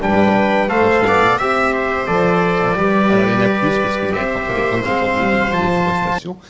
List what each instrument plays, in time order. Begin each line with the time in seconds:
0.00 double bass G3, trombone D4, viola B4, trumpet G5
0.68 double bass A3, trombone A4, viola C5, trumpet F5
1.06 double bass B3, viola D5
1.38 double bass C4, trombone G4, viola E5, trumpet E5
1.72 viola C5
2.06 double bass F3, trombone A4, trumpet D5
2.73 double bass G3, trombone G4, viola B4
4.13 double bass C4, viola C5, trumpet E5
4.48 double bass A#3
4.82 double bass G#3, trombone C4, trumpet F5
5.18 double bass G3
5.50 double bass F3, trombone F4, trumpet A5